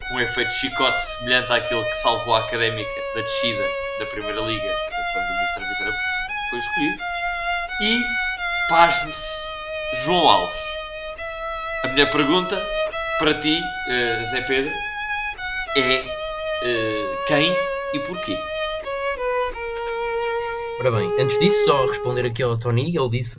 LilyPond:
\new Staff \with { instrumentName = "violin" } { \time 4/4 \tempo 4 = 86 fis''4 f''8 dis''2~ dis''8 | cis''2 dis''4 f''4 | fis''4 gis''4 f''4 fis''4 | f''4 dis''2. |
e''2 dis''8 e''8 fis''4~ | fis''4 gis''4 fis''8 e''8 dis''4 | cis''2 dis''4 cis''8 b'8 | ais'2 gis'2 | }